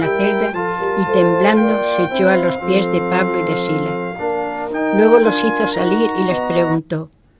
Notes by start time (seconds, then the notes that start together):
0.00 G3 E4 A#4 G5
0.52 F3 F4 A4 A5
0.78 G3 A#4
1.06 A3 C5
1.56 A#3 D5 G5
2.09 C4 E4 C5
2.34 F5
2.58 F3 C4 A4
4.18 A#3 D4 A#4
4.69 D#4 G5
5.22 D4 F4 G#5
5.72 D#4 F#4 A#5
6.26 B3 D#5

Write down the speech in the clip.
la celda y temblando se echó a los pies de Pablo y de Sila. Luego los hizo salir y les preguntó,